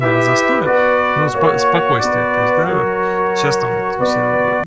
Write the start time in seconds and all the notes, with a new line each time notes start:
0.00 E4 G4 B4 E5
0.65 B3 F#4 D5
1.33 A#3 C#5
1.98 B3 B4 D5
2.66 F#3 A#4 C#5
3.98 B3 B4 D5